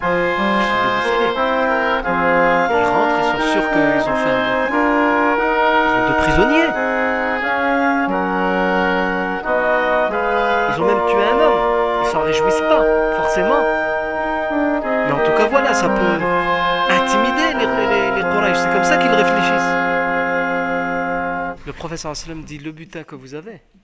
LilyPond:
<<
  \new Staff \with { instrumentName = "clarinet" } { \time 4/4 \tempo 4 = 89 gis''2 g''4 f''4~ | f''4 g''4 gis''2 | fis''2. f''4 | fis''2 dis''4 f''4 |
d''2 dis''4 g''4~ | g''2 dis''4 f''8 g''8 | gis''4 g''4. f''4.~ | f''1 | }
  \new Staff \with { instrumentName = "oboe" } { \time 4/4 c''2~ c''8 ais'8 gis'4 | ais'2 c''4 ais'4~ | ais'2 gis'2 | ais'2 fis'4 b'4 |
ais'1~ | ais'2 gis'8 g'8 gis'8 ais'8 | c''2 ais'4 gis'4~ | gis'1 | }
  \new Staff \with { instrumentName = "trombone" } { \time 4/4 f'2 e'4 c'4 | d'4 dis'2 f'4 | dis'2. cis'4~ | cis'2 dis'4 gis'4 |
f'2 dis'2~ | dis'2. c'4 | f'2 e'4 c'4~ | c'1 | }
  \new Staff \with { instrumentName = "bassoon" } { \time 4/4 f8 g8 gis8 ais8 c'4 f4 | ais4 dis'8 d'8 c'4 d'4 | dis'2 c'4 cis'4 | fis2 b4 gis4 |
ais2 dis2~ | dis4 dis'8 d'8 c'8 ais8 gis8 g8 | f4 c'4 c4 f4~ | f1 | }
>>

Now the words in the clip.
sont déboussolés. Et ils rentrent, ils sont sûrs qu'ils ont fait un bon coup. Ils ont deux prisonniers. Ils ont même tué un homme. Ils s'en réjouissent pas, forcément. Mais en tout cas, voilà, ça peut intimider les, les, C'est comme ça qu'ils réfléchissent. Le professeur sallam dit le butin que vous avez,